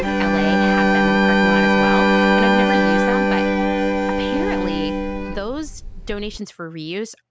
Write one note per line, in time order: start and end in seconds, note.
0.00 5.31 G3
0.00 5.35 D4
0.00 5.33 G5
0.06 5.37 B4